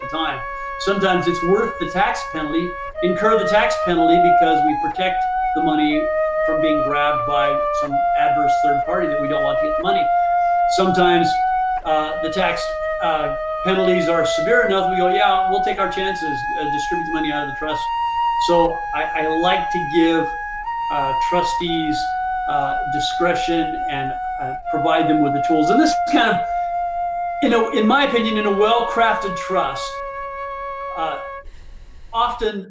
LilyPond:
\new Staff \with { instrumentName = "flute" } { \time 4/4 \tempo 4 = 61 cis''2. dis''4 | f''8 fis''16 gis''16 fis''4 dis''4 d''4 | f''4 dis''4 f''4 fis''4 | dis''2 e''4 fis''4 |
gis''2 ais''4 gis''4~ | gis''4 ais''4 fis''2~ | fis''4 f''2. | cis''1 | }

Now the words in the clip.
the time. Sometimes it's worth the tax penalty, incur the tax penalty because we protect the money from being grabbed by some adverse third party that we don't want to get the money. Sometimes uh, the tax uh, penalties are severe enough. We go, yeah, we'll take our chances, uh, distribute the money out of the trust. So I, I like to give uh, trustees uh, discretion and uh, provide them with the tools. And this kind of, you know, in my opinion, in a well-crafted trust, uh, often